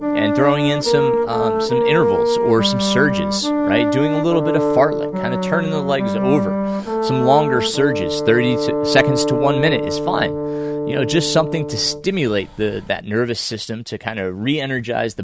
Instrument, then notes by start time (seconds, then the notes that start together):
bassoon
0.00 D4
0.84 A#3
1.29 A3
1.68 A#3
2.57 G3
3.41 D4
4.27 D3
5.11 F#3
5.97 G3
6.84 A3
7.72 D3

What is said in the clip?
and throwing in some um, some intervals or some surges, right? Doing a little bit of fartlek, kind of turning the legs over. Some longer surges, 30 to, seconds to one minute is fine. You know, just something to stimulate the that nervous system to kind of re-energize the